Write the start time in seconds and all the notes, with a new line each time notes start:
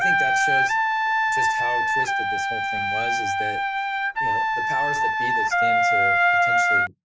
0.00 G5
0.68 A5
2.06 G5
4.15 A5
5.50 F5